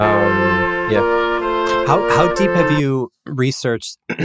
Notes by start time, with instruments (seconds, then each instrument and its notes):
0.00 bassoon F3, clarinet F4, oboe A4, flute C5
0.93 bassoon A#3, oboe A#4, flute D5
1.39 bassoon A3, oboe C5, flute C5
1.87 bassoon A#3, oboe A#4, flute D5
2.34 bassoon F3, oboe A4, flute C5
2.57 clarinet D#4